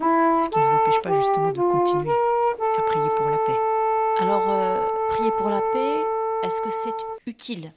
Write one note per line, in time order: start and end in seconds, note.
0.00 0.49 E4
0.51 1.02 A4
1.04 1.53 G4
1.53 2.04 F4
2.04 2.55 A#4
2.58 7.18 A4